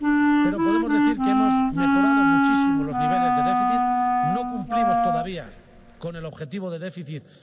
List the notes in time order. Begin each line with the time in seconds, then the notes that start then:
0.00 D4
0.54 E4
0.85 D4
1.14 C4
1.72 C#4
2.89 B3
4.67 A#3